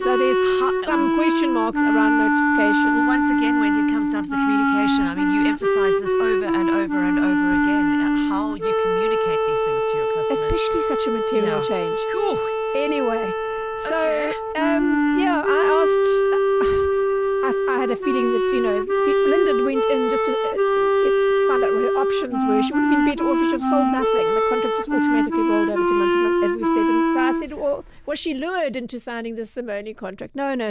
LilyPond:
\new Staff \with { instrumentName = "clarinet" } { \time 4/4 \tempo 4 = 70 fis'4 e'4 d'2~ | d'4 cis'4 d'8 g'8 fis'8 e'8 | d'2 a'2~ | a'1~ |
a'4 d'4 g'2~ | g'4 fis'4 g'4 a'4 | g'2 c'8 d'8 e'8 c'8 | a'4 d'8 e'8 f'4 e'4 | }